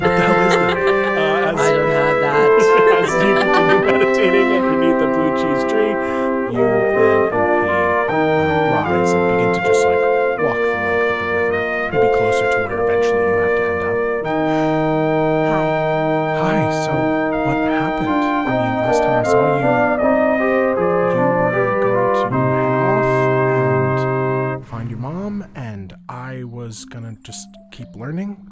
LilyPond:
<<
  \new Staff \with { instrumentName = "trumpet" } { \time 4/4 \tempo 4 = 78 f''4 d''4 e''4 c''4 | d''4 e''4 g'2~ | g'8 dis''4 d''4 g''4 f''8~ | f''4. d''4. dis''8 f''8~ |
f''8 d''2 g''4.~ | g''2~ g''8 f''8 g''4~ | g''4 f''4 dis''4 d''4~ | d''4 c''2. | }
  \new Staff \with { instrumentName = "horn" } { \time 4/4 c''2 b'4 a'4 | g'4. f'8 e'2~ | e'8 g'4 f'8 ais'4. a'8~ | a'8 c''4 ais'2 c''8~ |
c''8 ais'2.~ ais'8~ | ais'1 | dis''4. d''4 c''4. | b'4 g'2. | }
  \new Staff \with { instrumentName = "trombone" } { \time 4/4 a'4 g'4 e'4. f'8 | e'8 d'8 c'2.~ | c'8 ais8 c'8 d'8 f'8 dis'8 d'8 c'8~ | c'8 f'2.~ f'8~ |
f'2~ f'8 dis'4.~ | dis'2.~ dis'8 f'8 | dis'8 d'8 c'8 d'8 dis'8 g'8 gis'8 d'8 | g'8 f'8 dis'2. | }
  \new Staff \with { instrumentName = "tuba" } { \time 4/4 f4 g4 gis4 a4 | b4 c'2.~ | c'8 g8 a8 ais4 dis4 f8~ | f8 a4 ais2 a8~ |
a8 ais2 dis4.~ | dis2 dis'4. d'8 | c'8 ais8 a8 b8 c'4 f4 | g4 c2. | }
>>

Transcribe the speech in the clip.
What the hell is this? Uh, as I don't have that. as you continue meditating underneath the blue cheese tree, you and NP um, rise and begin to just like walk the length of the river, maybe closer to where eventually you have to end up. Hi. Hi, so what happened? I mean, last time I saw you, you were going to head off and find your mom, and I was gonna just keep learning.